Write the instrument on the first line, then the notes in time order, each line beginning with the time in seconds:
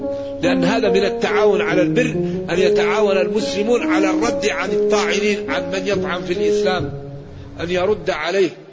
tuba
0.00 C#4
0.43 C4
0.84 A#3
1.27 G#3
1.67 D#3
2.13 F3
2.32 F#3
2.54 G#3
3.38 C#4
3.79 D#4
4.24 C#4
4.66 G#3
5.47 C#4
5.93 F#3
6.34 G#3
6.79 C#3